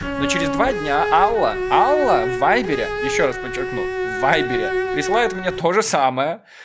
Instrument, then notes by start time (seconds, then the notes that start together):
cello
0.01 C#4
0.69 G#4
1.34 F#4
2.64 G#4
3.30 F#4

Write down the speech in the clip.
Но через два дня Алла, Алла в Вайбере, еще раз подчеркну, в Вайбере присылает мне то же самое,